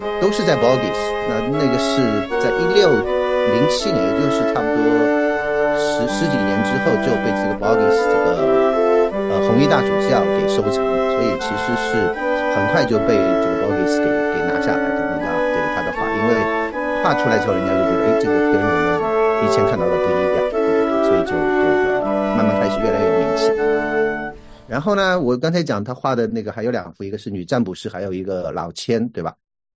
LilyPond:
<<
  \new Staff \with { instrumentName = "clarinet" } { \time 4/4 \tempo 4 = 79 dis''2 e''4 fis''4 | d''4 e''4 fis''2 | g''2 f''4 e''4 | d''2 e''4 fis''4 |
g''4 e''4 fis''2 | gis''4 a''4 gis''8 fis''8 e''4 | fis''4 e''4 d''4 e''4 | fis''4 e''2 fis''4 | }
  \new Staff \with { instrumentName = "viola" } { \time 4/4 c''2 cis''2 | b'4 a'2. | b'2 a'4 g'8 a'8 | b'2 c''2 |
b'4 a'2. | b'4 cis''4 b'4. a'8~ | a'8 d''8 cis''4 b'4 a'8 g'8 | fis'4 b'4 a'2 | }
  \new Staff \with { instrumentName = "horn" } { \time 4/4 gis'2. fis'4~ | fis'4 e'4 d'2~ | d'4 e'8 d'8 c'8 d'8 e'8 f'8 | g'2. a'4 |
d'4 e'4 d'2~ | d'4 e'4 d'4 e'4 | d'8 a'4 g'8 fis'4 e'4 | d'2 cis'4 a4 | }
  \new Staff \with { instrumentName = "bassoon" } { \time 4/4 gis2 cis'4 ais4 | b4 cis'4 d'4 d4 | g2 a8 b8 c'4 | g2 c'4 a4 |
b4 cis'4 d'4 cis'4 | b4 a4 b4 cis'4 | d'4 a4 b4 cis'4 | d'4 g4 a4 d4 | }
>>